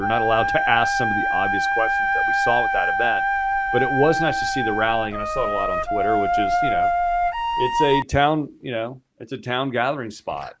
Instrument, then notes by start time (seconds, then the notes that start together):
flute
0.00 G5
5.11 D#5
5.85 F5
7.31 A#5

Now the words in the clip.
You're not allowed to ask some of the obvious questions that we saw with that event. But it was nice to see the rallying, and I saw it a lot on Twitter, which is, you know, it's a town, you know, it's a town gathering spot.